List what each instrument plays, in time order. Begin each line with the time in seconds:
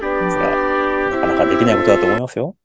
0.00 bassoon B3, viola D4, trumpet G4, oboe D5
1.10 bassoon C4, viola E4, oboe E5
1.67 viola F4, trumpet A4